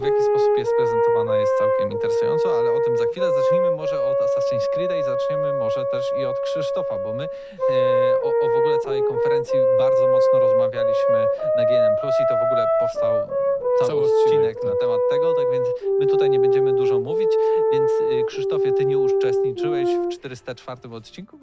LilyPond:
\new Staff \with { instrumentName = "horn" } { \time 4/4 \tempo 4 = 95 gis'4 ais'4 c''4 ais'4~ | ais'4 c''4 cis''2~ | cis''1 | c''4 ais'4 gis'8 ais'8 c''4~ |
c''4 cis''4 dis''4 e''4~ | e''8 d''8 cis''8 b'8 a'4 b'4~ | b'4 g'2 a'4~ | a'4 g'2 f'4 | }